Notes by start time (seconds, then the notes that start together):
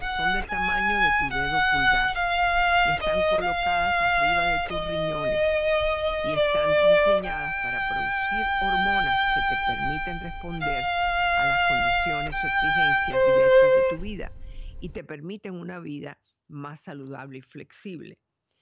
0.00 F#5
0.48 G#5
1.30 F#5
2.14 F5
3.00 D#5
3.41 F5
4.69 D#5
6.36 D5
7.23 G5
10.59 F5
12.31 G5
13.12 C5